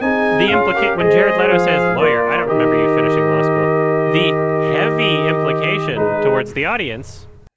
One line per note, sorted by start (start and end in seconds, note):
0.00 0.50 C4
0.00 0.50 D#4
0.00 0.73 G#4
0.00 0.47 G#5
0.47 0.99 C#4
0.47 0.75 F4
0.47 0.97 F5
0.73 0.99 G4
0.73 0.98 A#4
0.97 1.50 G#3
0.97 1.98 G#4
0.97 1.98 C5
0.97 1.47 D#5
1.49 1.98 F3
1.49 1.99 F5
1.98 2.48 A#3
1.98 2.46 F4
1.98 5.95 A#4
1.98 2.48 D5
2.46 5.95 D#3
2.46 5.93 G4
2.46 5.95 D#5
5.95 6.47 G#3
5.95 6.45 D#4
5.95 6.46 G#4
5.95 6.45 B4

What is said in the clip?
the implicate when Jared Leto says, Lawyer, I don't remember you finishing law school, the heavy implication towards the audience